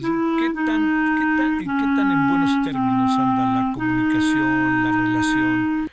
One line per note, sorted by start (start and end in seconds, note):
0.00 0.54 E4
0.54 1.61 D#4
1.64 2.71 C#4
2.71 3.76 C4
3.76 5.87 D#4